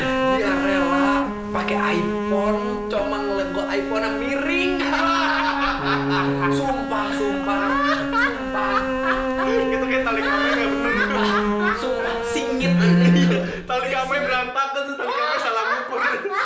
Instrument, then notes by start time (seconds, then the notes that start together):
cello
0.00 C4
0.41 C#4
1.25 G#3
3.00 C#4
5.78 C#3
6.64 C#4
8.34 C4
10.05 C#4
10.92 G#3
11.74 A#3
12.62 F3